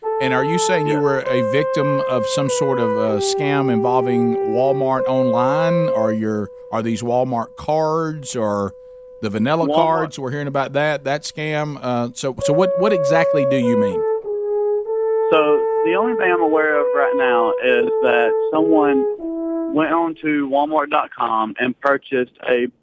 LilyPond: \new Staff \with { instrumentName = "horn" } { \time 4/4 \tempo 4 = 97 a'2 c''2 | b'4 g'2. | c''2 b'2~ | b'1~ |
b'1 | cis''2 b'8 a'8 gis'4 | a'2. b'4~ | b'8 a'4. gis'4 e'4 | }